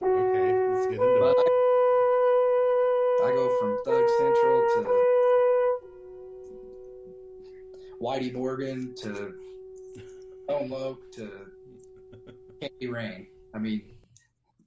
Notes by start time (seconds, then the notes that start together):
0.01 F#4
0.97 B4
3.88 A#4
4.85 B4
5.81 F#4